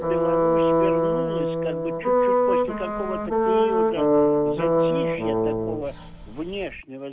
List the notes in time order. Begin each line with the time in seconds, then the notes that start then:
0.00 E3
2.02 B3
2.66 G#3
3.29 A3
3.94 D3
4.55 E3
5.17 A2